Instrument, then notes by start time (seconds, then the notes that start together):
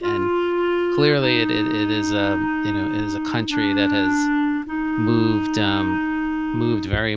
clarinet
0.00 F4
1.17 D#4
3.49 D4
4.66 D#4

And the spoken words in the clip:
and clearly it it, it is a you know it is a country that has moved um moved very